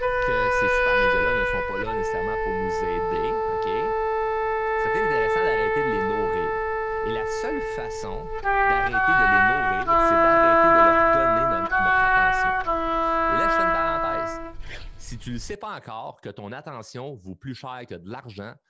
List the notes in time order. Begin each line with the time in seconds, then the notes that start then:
0.00 B4
1.85 A4
8.42 G4
8.91 F#4
9.85 E4
11.70 F#4
12.65 E4